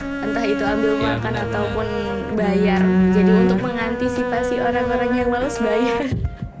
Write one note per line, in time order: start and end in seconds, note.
0.00 1.17 C#4
1.17 2.37 A#3
2.38 3.58 F#3
3.61 5.41 B3
5.43 6.03 A#3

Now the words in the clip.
entah itu ambil Iya, makan benar, ataupun bayar. Jadi untuk mengantisipasi orang-orang yang males bayar.